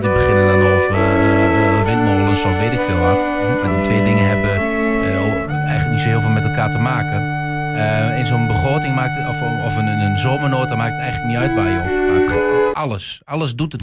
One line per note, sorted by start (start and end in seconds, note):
0.00 0.91 B3
0.00 0.91 F#4
0.00 0.90 B4
0.00 0.93 D5
0.90 1.82 C#4
0.90 1.83 E4
0.90 2.72 A4
0.90 1.84 E5
1.83 4.56 D4
1.83 2.73 D4
1.83 3.66 F#5
2.73 3.64 B3
2.73 4.57 B4
3.66 4.57 G3
3.66 5.48 E5
4.57 5.46 A3
4.57 5.46 C#4
4.57 12.29 A4
5.46 11.83 D3
5.46 11.37 D4
5.46 12.74 F#5
11.37 11.83 E4
11.83 12.74 D4
11.83 12.30 F#4
12.29 12.74 G#4
12.29 12.74 B4